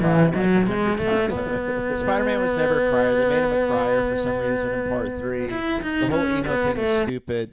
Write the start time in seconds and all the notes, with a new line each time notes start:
0.00 E3
0.34 F#3
0.66 G#3
0.97 A3
1.29 B3
5.49 E4
5.82 D#4
6.11 C#4
6.46 B3
6.76 A3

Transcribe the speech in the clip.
cry like a hundred times. Spider Man was never a crier. They made him a crier for some reason in part three. The whole emo thing was stupid.